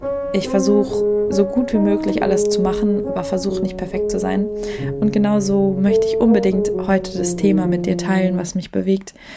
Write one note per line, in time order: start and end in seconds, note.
0.01 0.45 C#4
0.45 0.88 C4
0.88 1.29 G#3
1.29 1.73 C#4
1.74 2.17 D#4
2.18 3.04 G#3
3.04 3.47 C#4
3.48 3.91 F#3
3.91 4.78 G#3
4.79 5.86 C#3
5.86 6.28 A3
6.28 6.50 A#3
6.51 6.72 G#3
6.72 7.15 F#3
7.17 7.39 F3
7.40 7.61 D#3
7.63 8.48 F3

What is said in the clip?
ich versuche so gut wie möglich alles zu machen, aber versuch nicht perfekt zu sein. Und genauso möchte ich unbedingt heute das Thema mit dir teilen, was mich bewegt,